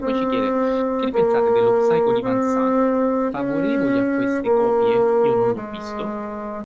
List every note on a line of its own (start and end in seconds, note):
0.00 1.11 C4
1.12 2.21 A#3
2.21 3.32 C4
3.32 4.43 C#4
4.43 5.55 A#3
5.56 6.64 G#3